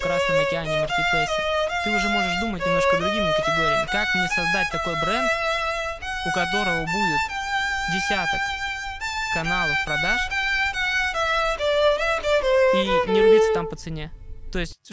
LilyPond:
\new Staff \with { instrumentName = "violin" } { \time 4/4 \tempo 4 = 140 cis''4. dis''8 f''4 dis''4 | f''2 cis''4 dis''4 | e''4 fis''4 gis''4 e''4~ | e''2 fis''2 |
a''4 g''2.~ | g''4 a''4 g''4 fis''4 | g''4 fis''4 e''4 d''4 | e''8 d''8 c''4 b'8 a'4. | }